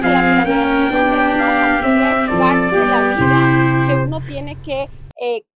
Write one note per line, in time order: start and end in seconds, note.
0.00 0.44 F3
0.00 0.45 C4
0.00 0.45 G#4
0.00 0.45 F5
0.44 0.89 A#3
0.44 0.90 C#4
0.44 0.93 A#4
0.44 1.36 G5
0.90 1.81 B3
0.90 1.81 D4
0.90 2.29 G4
1.38 1.82 F5
1.82 2.73 C4
1.82 2.27 C4
1.82 2.26 E5
2.26 2.70 F3
2.26 2.72 A4
2.26 3.17 D5
2.70 3.15 G3
2.70 3.15 B3
2.70 4.09 G4
3.15 4.09 C3
3.15 4.06 E4
3.15 4.11 C5